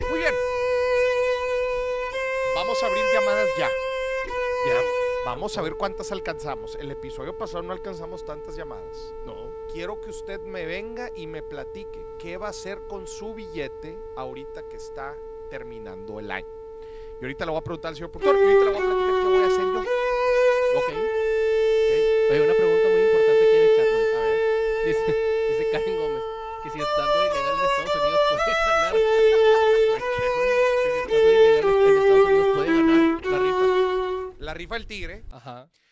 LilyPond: \new Staff \with { instrumentName = "violin" } { \time 4/4 \tempo 4 = 56 b'2 c''2 | b'4 a'2.~ | a'1~ | a'1~ |
a'4 g'8 fis'4 b'4 a'8~ | a'1~ | a'4 d''8 cis''8 d''8 e''8 a'4 | b'4 a'8 g'4 e'8 fis'4 | }